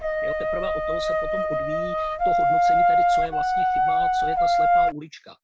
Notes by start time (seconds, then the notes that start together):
0.00 D#5
2.18 F5
3.29 F#5
4.36 F5